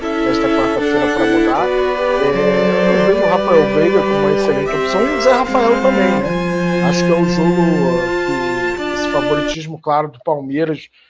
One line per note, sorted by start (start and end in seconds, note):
0.00 0.78 C#4
0.00 0.78 E4
0.00 1.54 A4
0.00 0.80 E5
0.78 1.56 D4
0.78 1.16 D4
0.78 1.54 F#5
1.16 1.55 E4
1.54 2.33 B3
1.54 1.95 F#4
1.54 2.32 B4
1.54 4.65 D5
1.96 2.35 G4
2.33 3.11 F#3
2.33 3.10 A4
2.33 3.12 C5
3.10 4.67 G3
3.10 5.44 G4
3.10 4.68 B4
4.65 5.06 C4
4.65 8.77 C5
4.65 5.43 E5
5.07 5.46 A#3
5.44 5.82 G#3
5.44 6.22 C4
5.44 6.22 F5
5.82 6.21 G3
6.23 7.97 F3
6.23 9.54 F4
6.23 7.21 G#5
7.23 9.54 A5
7.97 8.75 F4
8.77 9.54 D4
8.77 9.54 D5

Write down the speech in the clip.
desta quarta-feira para mudar. É, eu vejo o Rafael Veiga como uma excelente opção e o Zé Rafael também, né? Acho que é o jogo que esse favoritismo claro do Palmeiras